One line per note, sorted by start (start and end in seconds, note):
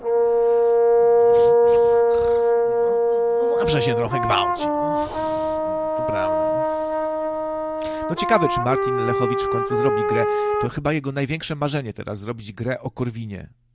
0.00 4.07 A#3
4.10 4.58 F4
4.58 5.09 D4
5.13 8.15 D#4
8.15 8.66 F4
8.68 9.69 G4
9.69 10.67 G#4